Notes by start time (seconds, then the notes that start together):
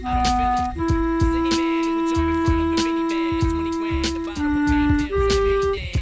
0.00 B3
0.75 E4
4.35 D4
5.08 G4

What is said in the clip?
I don't feel it. Cause any man who would jump in front of a minivan for 20 grand, a bottle of pain pills and a mini thing,